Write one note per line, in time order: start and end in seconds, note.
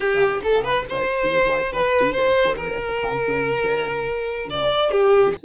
0.00 0.41 G4
0.43 0.64 A4
0.64 0.85 B4
0.89 1.72 C5
1.72 2.12 B4
2.12 2.55 C5
2.56 4.49 A#4
4.49 4.91 D5
4.91 5.34 G4